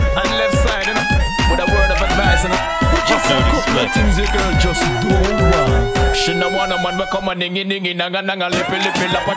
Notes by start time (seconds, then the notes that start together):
0.00 C#5
0.80 G#5
1.19 A#5
1.60 G#5
2.05 F#5
2.45 E5
3.85 G5
4.04 F#5
5.29 E5
5.68 F#5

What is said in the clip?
And left side, you know. With a word of advice, you know. Just a couple of things the girl just don't want. She no want a man we come a ningy ningy nanga nanga lippy lippy lappa